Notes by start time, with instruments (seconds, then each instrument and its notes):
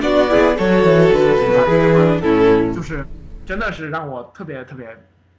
0.00 cello B3, viola D4, violin F#4 D5
0.28 viola E4, violin G#4
0.56 cello F#3, viola F#4, violin A4 C#5
0.83 cello E3
1.12 cello D3, violin B4
1.38 cello B2
1.64 cello E3, viola E4, violin G#4
1.96 viola D4
2.19 cello A2, viola C#4, violin E4 A4